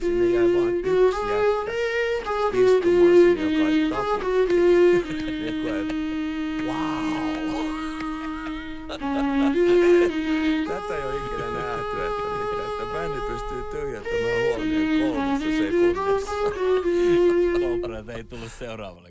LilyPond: \new Staff \with { instrumentName = "viola" } { \time 4/4 \tempo 4 = 107 f'4. fis'8 gis'4 ais'4 | gis'8 fis'8 f'4 dis'4 gis'8 fis'8 | f'4 dis'2.~ | dis'1 |
cis'4 f'4 dis'4 gis'4~ | gis'1~ | gis'4 ais'4 dis'4 cis'8 dis'8 | f'8 g'8 gis'8 fis'8 f'2 | }